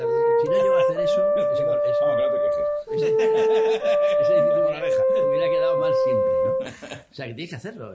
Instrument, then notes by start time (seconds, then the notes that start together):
horn
0.00 A#4
0.46 C5
0.96 D5
2.87 A4
3.80 D5
4.79 C5